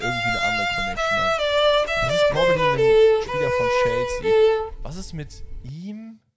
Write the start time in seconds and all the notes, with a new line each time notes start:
0.00 F5
0.96 E5
1.38 D5
1.87 E5
2.09 D5
2.35 C5
2.57 B4
2.76 A4
3.27 B4
4.22 A4